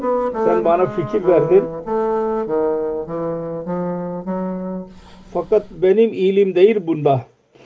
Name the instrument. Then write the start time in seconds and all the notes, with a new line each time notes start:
bassoon
0.00 B3
0.33 A3
0.62 G#3
1.21 E3
1.85 A3
2.46 D#3
3.06 E3
3.64 F3
4.25 F#3